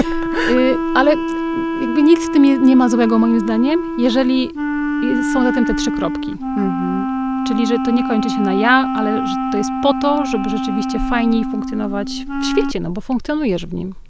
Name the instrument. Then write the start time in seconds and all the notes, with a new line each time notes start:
clarinet
0.01 E4
4.54 D4
6.38 C4
12.26 C#4